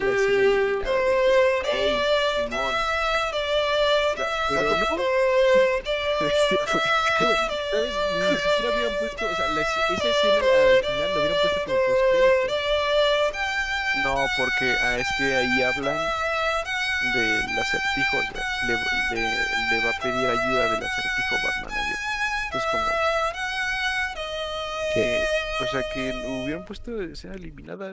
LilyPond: \new Staff \with { instrumentName = "violin" } { \time 4/4 \tempo 4 = 72 g'4 c''4 d''4 e''4 | d''4 e''4 c''4 d''4 | e''4 d''2 e''4 | d''8 c''8 d''4 c''4 d''4 |
g''4 fis''4 g''4 e''4 | fis''4 g''4 fis''4 g''4 | e''4 fis''4 gis''4 e''4 | fis''4 dis''2. | }